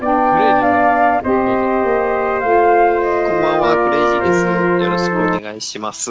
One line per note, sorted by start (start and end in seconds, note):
0.00 1.20 B3
0.00 1.22 D4
0.00 1.21 D5
0.00 0.61 G5
0.61 1.21 F5
1.22 1.83 C4
1.22 2.43 G4
1.22 3.62 C5
1.22 2.40 D#5
1.83 2.42 A#3
2.40 3.61 A3
2.40 5.10 F4
2.40 3.00 F5
3.02 3.60 D#5
3.60 4.21 A#3
3.60 4.79 A#4
3.60 4.20 D5
4.20 5.39 F3
4.20 5.39 C5
4.79 5.39 A4
5.10 5.39 D#4